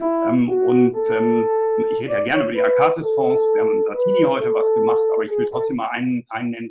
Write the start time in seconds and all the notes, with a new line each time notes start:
0.00 E4
0.48 F#4
0.93 A4
2.06 D5
2.30 C#5
2.54 B4
3.02 A4
3.93 B4
4.37 A4
5.28 G#4
5.52 A4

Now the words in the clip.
ähm, und ähm, ich rede ja gerne über die Arcatis-Fonds. Wir haben in Datini heute was gemacht, aber ich will trotzdem mal einen, einen nennen